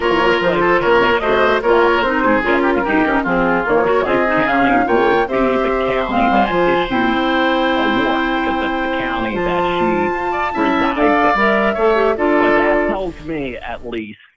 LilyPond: <<
  \new Staff \with { instrumentName = "flute" } { \time 4/4 \tempo 4 = 148 cis''4 c''4 cis''4 dis''4 | cis''4 c''4 ais'2 | gis'4 cis''4 dis''4 f''4 | g''4 e''2 f''4 |
gis''4 g''2.~ | g''2. a''4~ | a''2. f''4 | e''2 d''2 | }
  \new Staff \with { instrumentName = "oboe" } { \time 4/4 ais'4. a'8 ais'4 c''4 | ais'4. gis'4 g'16 f'16 g'4 | f'4. ais'8 gis'2 | cis''4 c''2.~ |
c''1~ | c''1~ | c''4. d''8 e''4 d''4~ | d''4 cis''4 a'2 | }
  \new Staff \with { instrumentName = "clarinet" } { \time 4/4 f'2. fis'4 | f'4 dis'4 f'4 dis'8 cis'8 | c'4 ais8 fis'8 f'8 dis'8 cis'8 dis'8 | f'4 g'2 c'4 |
f'4 e'2.~ | e'2. f'4~ | f'2 e'4 a'4 | ais'4 a'8 g'8 f'2 | }
  \new Staff \with { instrumentName = "bassoon" } { \time 4/4 ais4 f4 ais4 a4 | ais4 c'4 cis'4 dis'4 | f4 ais4 c'4 cis'4 | ais4 c'2 gis8 g8 |
f4 c'2.~ | c'2. f4~ | f4 f'4 cis'4 d'4 | g4 a4 d'2 | }
>>